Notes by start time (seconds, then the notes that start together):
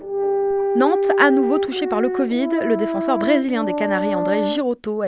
0.00 G4
1.71 F#4
2.30 E4
3.46 D4